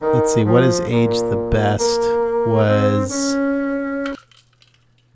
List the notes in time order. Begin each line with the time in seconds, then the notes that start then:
0.00 D#3
0.45 F3
0.89 A#2
1.78 A#3
2.67 C4
3.08 C#4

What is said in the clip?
Let's see. What is age the best? Was